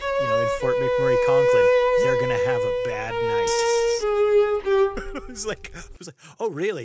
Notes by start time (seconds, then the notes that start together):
0.00 C#5
0.60 B4
3.07 A#4
3.99 G#4
4.64 G4